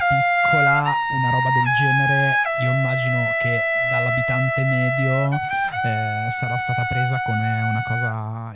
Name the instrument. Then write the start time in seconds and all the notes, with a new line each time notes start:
trumpet
0.00 F5
0.84 A#5
1.65 G#5
2.45 E5
5.31 F#5
5.50 G5
5.72 F#5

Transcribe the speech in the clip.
piccola, una roba del genere, io immagino che dall'abitante medio eh, sarà stata presa come una cosa